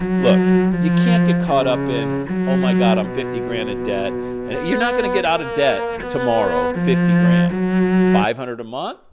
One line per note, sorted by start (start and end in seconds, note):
0.00 0.72 F#3
0.72 1.47 F3
1.50 2.25 C#3
2.28 3.03 F#3
3.03 4.52 B2
4.52 5.25 B3
5.25 6.00 A#3
6.02 6.74 B3
6.74 7.49 F3
7.51 8.24 F#3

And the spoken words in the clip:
look, you can't get caught up in, oh my God, I'm 50 grand in debt. And you're not going to get out of debt tomorrow, 50 grand. 500 a month?